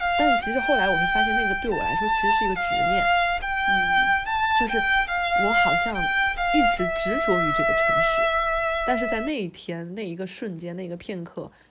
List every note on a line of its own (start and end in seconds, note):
0.00 0.41 F5
0.41 1.68 G5
1.71 2.55 A5
2.55 3.40 F5
3.41 4.25 G5
4.25 4.67 A5
4.68 5.07 G5
5.07 5.92 F5
5.94 6.36 G5
6.36 6.78 F5
6.78 9.30 E5